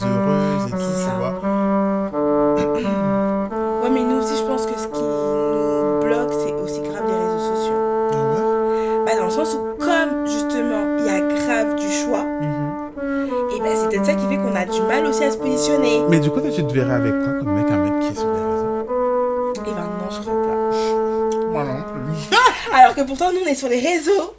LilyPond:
\new Staff \with { instrumentName = "bassoon" } { \time 4/4 \tempo 4 = 86 g4 fis4 g4 d4 | g4 a2 d4~ | d2 a2~ | a2 d'2~ |
d'2~ d'8 cis'8 b8 a8 | g4 a4 d2 | cis'4 d'4 a4 b4 | gis4 a2 gis4 | }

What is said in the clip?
heureuses et tout, tu ça. vois. Ouais, mais nous aussi, je pense que ce qui nous bloque, c'est aussi grave les réseaux sociaux. Ah ouais? Bah, dans le sens où, comme justement, il y a grave du choix, Mhm. Et ben c'est peut-être ça qui fait qu'on a du mal aussi à se positionner. Mais du coup, toi, tu te verrais avec quoi comme mec Un mec qui est sur les réseaux? Et ben non, je crois pas. Moi non plus. Alors que pourtant, nous, on est sur les réseaux.